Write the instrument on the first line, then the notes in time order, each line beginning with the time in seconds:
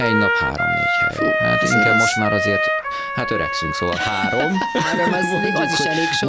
trumpet
0.00 A#4
0.57 F5
1.16 D#5
1.70 F5
2.10 F#5
2.24 D#5
2.83 C#5
3.96 F#5
4.54 A#5
5.10 G#5